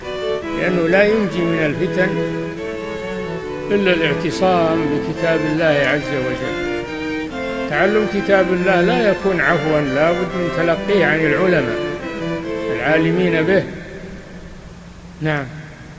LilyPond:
<<
  \new Staff \with { instrumentName = "violin" } { \time 4/4 \tempo 4 = 140 d''4 e''4. d''8 cis''4 | b'2 cis''2 | b'2 a'2 | a''4 g''2 f''4 |
g''4 f''4 g''2 | a''2 f''4 g''8 f''8 | e''4 d''4 c''4 d''4 | e''8 d''8 c''4 b'8 a'4. | }
  \new Staff \with { instrumentName = "violin" } { \time 4/4 b'8 a'8 b'8 gis'8 a'8 b'8 e'8 fis'8 | gis'2 a'2~ | a'4 gis'4 e'2 | c''4 d''4 c''4. ais'8~ |
ais'4 c''4 d''4 c''4~ | c''2 d''2 | c''4 b'4 a'2 | b'4 a'4 gis'4 e'4 | }
  \new Staff \with { instrumentName = "viola" } { \time 4/4 fis'4 e'8 d'8 cis'8 b8 cis'8 dis'8 | e'2. fis'4~ | fis'4 e'8 d'8 c'2 | e'4 d'4 dis'4 f'4 |
dis'4 c'4 f'4 e'4 | f'4. g'8 a'4 g'4~ | g'4. f'8 e'4 f'4 | e'2 d'8 c'4. | }
  \new Staff \with { instrumentName = "cello" } { \time 4/4 b8 a8 gis8 e8 fis8 gis8 a4 | e2 a8 gis8 fis8 e8 | d4 e4 a,2 | a4 b4 c'4 d'4 |
dis'4 a4 ais4 c'4 | f4 f'8 e'8 d'8 c'8 b4 | c'4 g4 a4 d4 | c'16 gis16 e8 a4 e4 a,4 | }
>>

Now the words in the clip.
لأنه لا ينجي من الفتن إلا الاعتصام بكتاب الله عز وجل. تعلم كتاب الله لا يكون عفوا لا بد من تلقيه عن العلماء العالمين به. نعم.